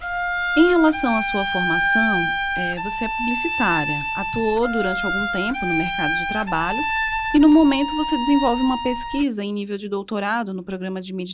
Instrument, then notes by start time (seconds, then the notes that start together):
oboe
0.00 F5
0.92 G5
2.76 A5
4.62 F5
5.53 G5
6.46 A5
7.40 A#5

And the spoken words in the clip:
Em relação à sua formação, é, você é publicitária, atuou durante algum tempo no mercado de trabalho e no momento você desenvolve uma pesquisa em nível de doutorado no programa de mídia